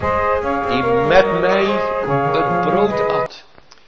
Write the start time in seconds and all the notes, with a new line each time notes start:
0.00 G#3 G#4 C5 D#5
0.41 C#4 C#5 F5
0.64 C4
0.81 A#3 A#4
1.03 G#3
1.22 F#3 D#5
1.63 G#3 G#4 C5
2.06 C#3 C#5 F5
2.25 D#3
2.47 F3
2.67 G3
2.88 G#3 B4 D#5